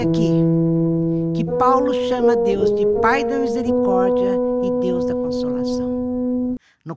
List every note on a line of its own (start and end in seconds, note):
0.00 1.46 E3
1.46 2.20 B3
2.20 2.56 A#3
2.58 2.95 G#3
2.95 3.65 A#3
3.65 6.57 B3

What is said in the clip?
aqui que Paulo chama Deus de Pai da misericórdia e Deus da consolação. No